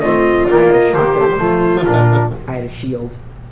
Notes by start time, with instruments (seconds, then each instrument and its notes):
0.00 double bass A3, trombone C4, viola F4, trumpet D#5
0.47 double bass A#3, trombone A#3, trumpet D5
0.72 trumpet D#5
0.93 double bass D#3, viola G4, trumpet C5
1.17 trombone A3
1.30 trombone G3
1.37 double bass F3, trombone A3, viola F4
1.84 double bass A#2, trombone D4, trumpet A#4